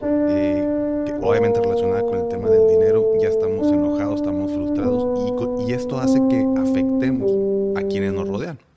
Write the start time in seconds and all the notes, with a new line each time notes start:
0.01 D4
1.22 A#3
2.42 A3
3.58 D4
4.81 B3
6.01 C4
7.20 G3